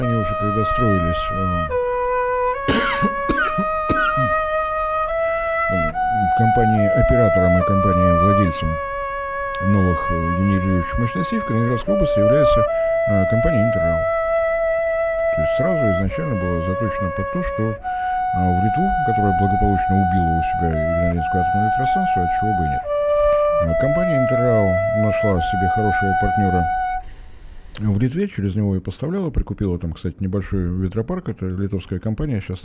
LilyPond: \new Staff \with { instrumentName = "flute" } { \time 4/4 \tempo 4 = 71 dis''2 b'4 cis''4 | dis''2 e''4 fis''4 | e''4 d''4 cis''2~ | cis''2 d''4 e''4~ |
e''2. cis''4~ | cis''4 fis''2.~ | fis''8 e''8 fis''2 d''4 | e''2 fis''2 | }